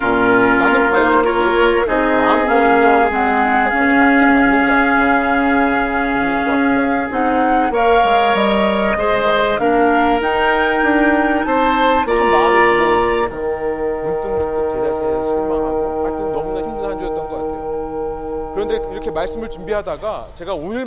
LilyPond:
<<
  \new Staff \with { instrumentName = "flute" } { \time 4/4 \tempo 4 = 97 ais'4. c''8 cis''4 dis''4 | f''4 fis''4 f''2~ | f''2.~ f''8 fis''8~ | fis''8 f''4 dis''2 f''8~ |
f''8 g''2 a''4 ais''8~ | ais''4. g''2~ g''8~ | g''1~ | g''1 | }
  \new Staff \with { instrumentName = "oboe" } { \time 4/4 f'2 ais'4 gis'4~ | gis'1~ | gis'1~ | gis'8 cis''2 c''4 ais'8~ |
ais'2~ ais'8 c''4 d''8~ | d''4. ais'2~ ais'8~ | ais'1~ | ais'1 | }
  \new Staff \with { instrumentName = "clarinet" } { \time 4/4 cis'4. dis'8 f'4 dis'4 | cis'4 c'4 cis'2~ | cis'2.~ cis'8 dis'8~ | dis'8 ais'2 gis'4 d'8~ |
d'8 dis'2. f'8~ | f'4. dis'2~ dis'8~ | dis'1~ | dis'1 | }
  \new Staff \with { instrumentName = "bassoon" } { \time 4/4 ais,4 ais2 c'4 | ais4 gis4 cis'2 | cis2~ cis8 cis'4 c'8~ | c'8 ais8 gis8 g4 gis4 ais8~ |
ais8 dis'4 d'4 c'4 ais8~ | ais4. dis2~ dis8~ | dis1~ | dis1 | }
>>